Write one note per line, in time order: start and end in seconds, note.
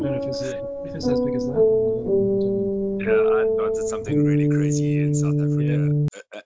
0.00 1.02 C#4
1.03 1.53 B3
1.53 2.04 A3
2.06 3.05 G3
3.05 4.06 A3
4.08 6.08 D3